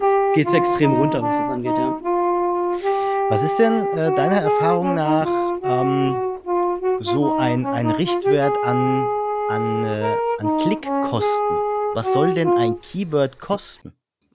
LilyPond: \new Staff \with { instrumentName = "saxophone" } { \time 4/4 \tempo 4 = 150 g'4 f'4 dis'4 d'4 | dis'4 f'2 g'4~ | g'2 fis'4 gis'4 | cis'8 dis'8 f'4 fis'2 |
f'4 fis'8 f'8 dis'4 cis'8 dis'8 | f'8 g'8 gis'2.~ | gis'4 ais'4 dis'4 cis'4 | gis'2 fis'4 f'4 | }